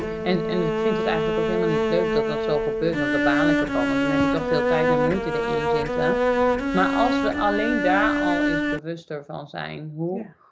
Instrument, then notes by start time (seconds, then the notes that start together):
cello
0.00 A3
2.94 D4
3.67 C#4
4.37 B3
5.13 A#3
5.86 B3
6.59 C#4
7.32 D4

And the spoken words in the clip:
En, en ik vind het eigenlijk ook helemaal niet leuk dat dat zo gebeurt, want daar baal ik ervan. Want dan heb je toch veel tijd en moeite erin zitten. Maar als we alleen daar al eens bewuster van zijn, hoe